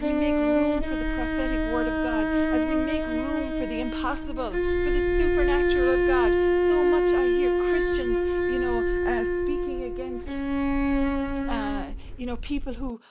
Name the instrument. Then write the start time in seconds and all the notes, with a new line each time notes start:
viola
0.00 D4
0.80 D#4
4.51 F4
10.25 C#4